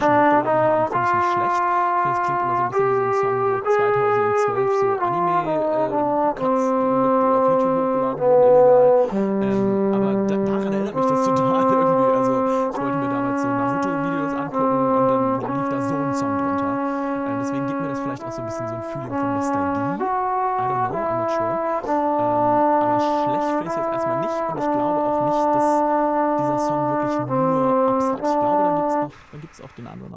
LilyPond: \new Staff \with { instrumentName = "trombone" } { \time 4/4 \tempo 4 = 66 d'8 dis'8 f'2 g'4 | gis'4 g'8 f'8 dis'8 d'8 c'4~ | c'4 b4 g2 | c'2 cis'2 |
c'4 cis'2. | e'4 cis'4 fis'4 e'4 | d'2 e'4 d'4~ | d'2 c'4 d'4 | }